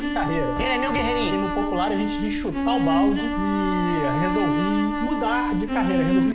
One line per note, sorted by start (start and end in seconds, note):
0.00 2.52 D4
2.52 3.15 C#4
3.15 5.67 D4
5.67 6.30 C4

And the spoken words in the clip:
de carreira. Ele é meu guerreirinho. E no popular a gente diz chutar o balde e resolvi mudar de carreira, resolvi